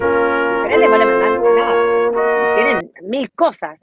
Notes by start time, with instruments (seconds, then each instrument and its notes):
0.00 tuba A#3, trombone C#4, horn F4, trumpet A#4
0.69 tuba A3, trombone C4, trumpet C5
1.38 tuba A#3, trombone A#3, trumpet C#5
2.12 trombone F#4, horn A#4, trumpet D#5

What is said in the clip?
Las editoriales vale mandar nada, tienen mil cosas.